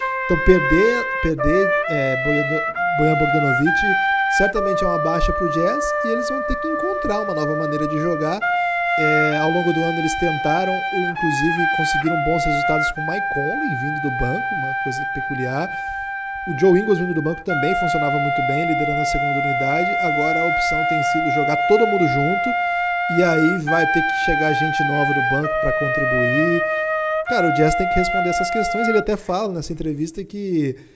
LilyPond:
\new Staff \with { instrumentName = "trumpet" } { \time 4/4 \tempo 4 = 66 c''4. d''8 e''4 f''4 | g''4 d''2.~ | d''4~ d''16 f''4 g''4.~ g''16~ | g''16 gis''8 g''8 f''4 g''4.~ g''16~ |
g''2.~ g''16 f''8.~ | f''1~ | f''2 g''2 | dis''2 f''2 | }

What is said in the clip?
Então, perder, perder é, Bojan Bogdanovic certamente é uma baixa para o Jazz e eles vão ter que encontrar uma nova maneira de jogar. É, ao longo do ano eles tentaram, ou inclusive conseguiram bons resultados com Mike Conley vindo do banco, uma coisa peculiar. O Joe Ingles vindo do banco também funcionava muito bem, liderando a segunda unidade. Agora a opção tem sido jogar todo mundo junto e aí vai ter que chegar gente nova do banco para contribuir. Cara, o Jazz tem que responder essas questões. Ele até fala nessa entrevista que